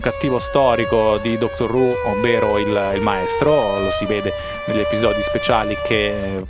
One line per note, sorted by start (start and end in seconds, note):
0.01 1.75 C#5
1.75 2.91 B4
2.91 3.48 A#4
3.48 4.05 D#5
4.05 6.38 D5